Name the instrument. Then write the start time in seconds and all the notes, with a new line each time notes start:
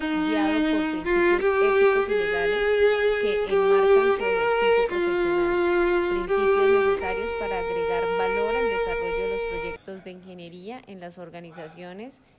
violin
0.00 D#4
1.04 F4
1.40 G4
2.08 G#4
3.49 G4
4.19 A#4
4.89 F4
6.27 G4
7.00 A#4